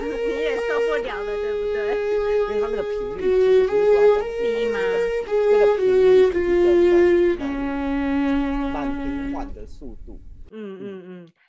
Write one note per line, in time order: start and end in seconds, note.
0.00 1.05 A#4
1.08 3.18 G#4
3.19 3.68 F#4
3.68 4.20 G#4
4.20 5.25 A#4
5.27 5.78 G#4
5.78 6.31 F#4
6.32 7.37 F4
7.38 9.48 C#4